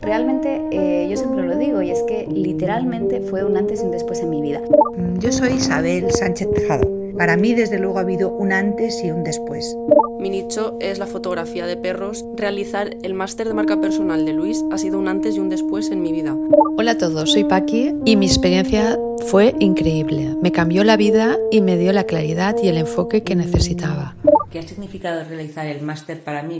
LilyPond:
\new Staff \with { instrumentName = "tuba" } { \time 4/4 \tempo 4 = 80 dis'4 d'8 c'8 d'8 ais8 dis8 f8 | g8 gis8 ais2 c'4 | ais8 gis8 g8 gis8 ais2~ | ais1~ |
ais2 dis'2~ | dis'2. d'4 | c'4 ais4 dis'2 | a2 ais4 f4 | }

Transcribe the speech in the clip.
Realmente eh, yo siempre lo digo y es que literalmente fue un antes y un después en mi vida. Mm, yo soy Isabel Sánchez Tejado. Para mí, desde luego, ha habido un antes y un después. Mi nicho es la fotografía de perros. Realizar el máster de marca personal de Luis ha sido un antes y un después en mi vida. Hola a todos, soy Paqui y mi experiencia fue increíble. Me cambió la vida y me dio la claridad y el enfoque que necesitaba. ¿Qué ha significado realizar el máster para mí?